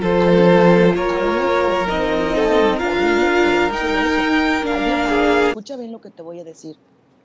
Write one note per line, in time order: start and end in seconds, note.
0.00 0.94 F3
0.00 1.85 F4
0.00 0.93 A4
0.00 0.95 C5
0.94 1.86 A#3
0.94 2.35 A#4
0.94 1.87 C#5
1.87 2.81 C4
1.87 2.78 D#4
1.87 2.78 D#5
2.35 2.76 A4
2.76 3.70 D4
2.76 3.70 F4
2.76 5.07 A#4
2.76 3.71 F5
3.70 4.62 D#4
3.70 4.65 G5
4.62 5.54 A#3
4.62 5.54 D4
4.62 5.54 F5
5.08 5.54 G#4